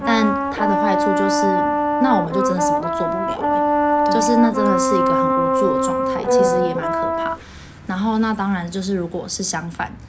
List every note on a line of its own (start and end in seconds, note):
0.00 0.57 C#4
0.59 2.28 D4
2.29 2.55 C4
2.55 2.81 D4
2.81 3.38 E4
3.40 4.52 D4
4.52 6.22 C4
6.25 6.80 B3
6.80 7.37 E4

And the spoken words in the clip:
但它的坏处就是，那我们就真的什么都做不了，欸，哎，就是那真的是一个很无助的状态，其实也蛮可怕。然后那当然就是如果是相反，